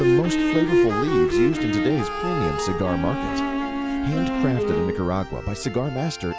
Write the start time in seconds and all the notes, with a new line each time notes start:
0.00 F4
0.25 D#4
0.67 F4
0.89 G#4
1.07 F#4
1.30 F4
1.53 D#4
1.97 G#4
2.84 C#4
4.11 C4
4.54 G#3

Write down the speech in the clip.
the most flavorful leaves used in today's premium cigar market. Handcrafted in Nicaragua by cigar master